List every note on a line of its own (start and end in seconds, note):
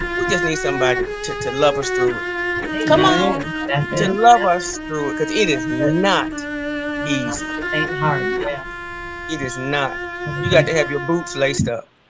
0.00 0.51 F4
0.51 1.04 F#4
1.04 1.82 G#4
1.82 2.08 F#4
2.11 2.63 F4
2.66 3.15 D#4
3.15 3.41 C#4
3.42 3.68 D#4
3.68 4.73 F4
4.73 6.31 D#4
6.31 7.36 D4
7.37 7.62 D#4
7.62 7.88 F4
7.88 8.40 F#4
8.43 11.58 F4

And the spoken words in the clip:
we just need somebody to, to love us through it. Come on. That's To it. love us through it. Because it is not Not easy. for the faint heart. Yeah. It is not. You got to have your boots laced up